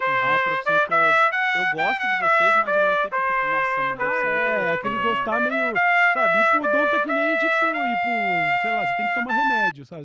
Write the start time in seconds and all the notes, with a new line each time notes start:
0.00 C5
0.65 D5
0.90 E5
1.31 F#5
1.77 G5
1.99 F#5
2.21 E5
2.66 D5
3.12 C5
3.98 B4
4.83 C#5
5.31 D5
5.50 E5
5.75 F5
6.15 E5
6.62 D5
7.07 E5
7.73 F5
9.28 A5